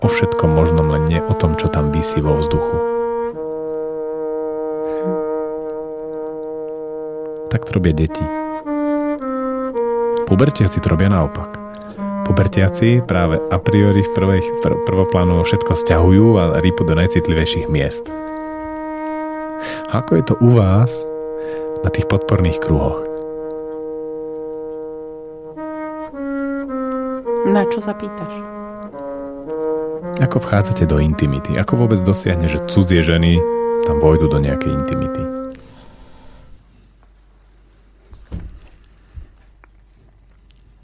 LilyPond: \new Staff \with { instrumentName = "bassoon" } { \time 4/4 \tempo 4 = 54 ais4 a4 ais4 dis4~ | dis2.~ dis16 dis'8 d'16~ | d'16 c'8 ais8 gis4. g8 f8 dis16~ | dis16 ais2.~ ais8.~ |
ais16 dis'2~ dis'16 dis4.~ | dis2. dis'8 cis'8 | c'8 ais8 gis4 cis8 dis8 f8 fis8 | gis8 fis8 f4 ais4 c'4 | }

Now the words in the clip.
o všetkom možnom, len nie o tom, čo tam vysí vo vzduchu. Hm. Tak to robia deti. Pubertiaci to robia naopak pubertiaci práve a priori v prvej, pr- prvoplánovo všetko stiahujú a rýpu do najcitlivejších miest. A ako je to u vás na tých podporných kruhoch? Na čo sa pýtaš? Ako vchádzate do intimity? Ako vôbec dosiahne, že cudzie ženy tam vojdu do nejakej intimity?